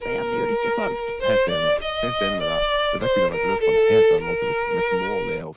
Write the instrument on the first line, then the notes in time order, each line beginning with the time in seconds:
violin
0.00 A#4
1.19 C5
1.48 D5
1.81 D#5
2.40 D5
3.01 C5
3.32 A#4
3.60 A4
4.20 A#4